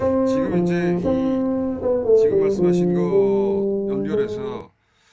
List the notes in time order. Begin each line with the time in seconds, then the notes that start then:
0.00 C4
0.50 F3
1.04 C4
1.81 B3
2.04 A3
2.30 G3
2.58 F3
3.09 G3
4.10 G#3